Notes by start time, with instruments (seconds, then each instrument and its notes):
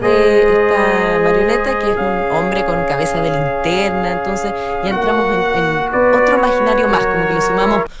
0.00 tuba G#3, trombone G#4, horn C5, trumpet D#5
1.95 tuba C#4, horn C#5, trumpet F5
4.90 tuba A#3, trombone F#4, trumpet F#5
5.92 tuba B3, horn B4, trumpet D5
6.36 trumpet C#5
6.88 tuba F#3, horn A#4
7.64 trombone E4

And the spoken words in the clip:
de esta marioneta, que es un hombre con cabeza de linterna. Entonces ya entramos en, en otro imaginario más, como que le sumamos